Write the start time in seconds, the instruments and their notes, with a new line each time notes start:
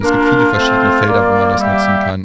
0.00 bassoon A#3, clarinet D4, oboe F4, flute A#4
0.53 bassoon A3, clarinet C4, flute C5
1.04 clarinet A#3, bassoon A#3, flute D5
1.56 bassoon G3, oboe G4, flute E5